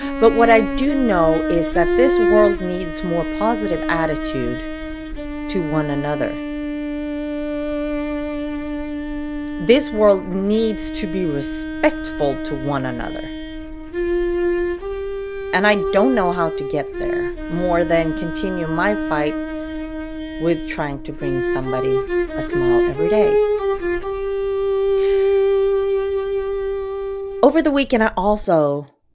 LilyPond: \new Staff \with { instrumentName = "viola" } { \time 4/4 \tempo 4 = 70 cis'4 dis'4 f'4 dis'4~ | dis'2 d'2~ | d'1~ | d'16 dis'2.~ dis'8.~ |
dis'16 f'4 g'2~ g'8 f'16~ | f'16 dis'2.~ dis'8.~ | dis'8. f'8 g'8 f'16 dis'16 f'8 gis'8. g'16 f'16 | g'1 | }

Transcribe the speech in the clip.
But what I do know is that this world needs more positive attitude to one another. This world needs to be respectful to one another. And I don't know how to get there more than continue my fight with trying to bring somebody a smile every day. Over the weekend, I also